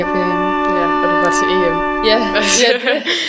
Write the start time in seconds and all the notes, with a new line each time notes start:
0.00 D4 F#4 D5 A5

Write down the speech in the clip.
og PRM. Ja, og du var til EM. Ja, ja, det